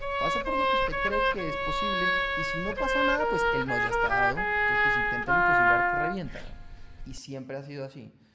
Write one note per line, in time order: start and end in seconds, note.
0.00 0.44 C#5
0.44 0.90 C5
0.91 1.10 C#5
1.10 1.33 C5
1.37 2.75 C#5
2.76 3.18 C5
3.18 3.64 A#4
3.67 3.90 G#4
3.90 4.09 A#4
4.09 4.32 G4
4.36 5.26 G#4
5.26 6.18 F4